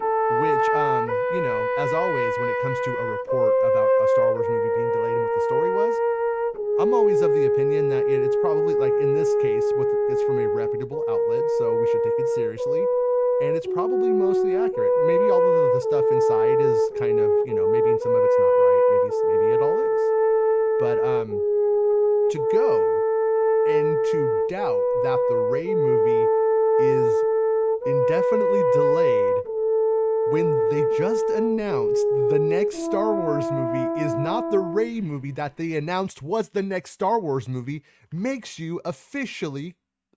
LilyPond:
\new Staff \with { instrumentName = "horn" } { \time 4/4 \tempo 4 = 55 a'4 b'2 c''4 | ais'2 gis'2~ | gis'2 ais'4. b'8~ | b'8 fis'4 b'4 a'4 gis'8 |
a'8 b'4 a'2 gis'8~ | gis'8 a'2 b'4 a'8~ | a'4. b'4. a'4~ | a'4 gis'4 e'2 | }